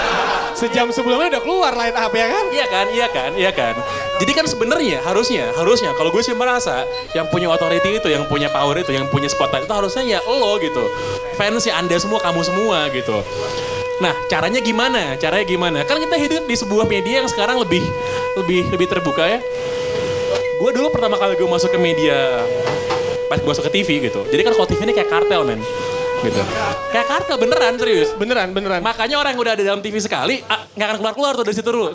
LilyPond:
\new Staff \with { instrumentName = "violin" } { \time 4/4 \tempo 4 = 68 ais'2 b'2 | cis''4 b'2. | dis''8 cis''8 dis''4 cis''4 b'4~ | b'4 cis''2 b'4~ |
b'8 ais'8 b'2 ais'4 | b'4 cis''4 b'2~ | b'2.~ b'8 a'8 | gis'4 b'4 cis''4 b'8 a'8 | }